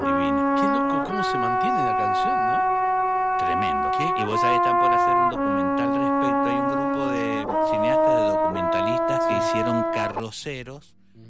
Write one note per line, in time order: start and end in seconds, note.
0.00 1.07 C#4
1.08 4.29 F#4
4.31 5.34 F4
5.34 7.48 C#4
7.51 8.53 D#4
8.53 10.13 E4